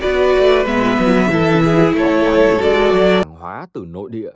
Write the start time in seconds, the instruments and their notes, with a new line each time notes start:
0.00 cello B3, viola F#4, violin B4 D5
0.38 cello A3
0.65 cello G#3, viola B3, violin E5
0.99 cello F#3
1.29 cello E3, viola E4, violin A4
1.64 violin G#4
1.92 cello A3, violin A4 C#5
2.60 cello G#3, viola F#4, violin D5
2.92 cello F#3